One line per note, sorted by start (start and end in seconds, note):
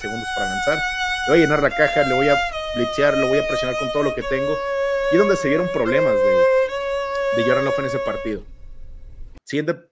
0.00 1.67 F#5
1.70 2.51 F5
2.51 4.18 D#5
4.21 5.85 C#5
5.85 6.68 C5
6.68 8.35 C#5